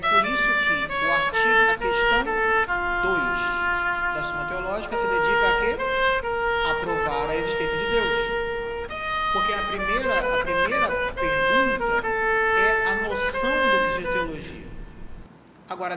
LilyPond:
\new Staff \with { instrumentName = "oboe" } { \time 4/4 \tempo 4 = 135 e''8 d''4. cis''4 a'4 | ais'4 a'4 f'2~ | f'2. ais'4~ | ais'4 c''4 ais'4. a'8 |
ais'1 | dis''2 d''8 c''8 b'8 c''8 | d''8 b'8 c''4. ais'8 a'4~ | a'4. b'8 c''4. b'8 | }